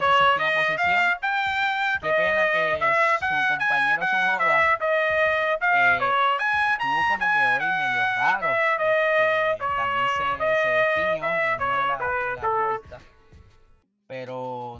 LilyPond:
\new Staff \with { instrumentName = "trumpet" } { \time 4/4 \tempo 4 = 150 cis''4 dis''4 f''4 g''4~ | g''4 dis''2 e''4 | fis''4 gis''4 fis''4 e''4 | dis''2 f''4 cis''4 |
gis''4 ais''4 gis''4 fis''4~ | fis''4 e''4 dis''2 | cis''2 dis''2 | e''4 cis''4 b'4 a'4 | }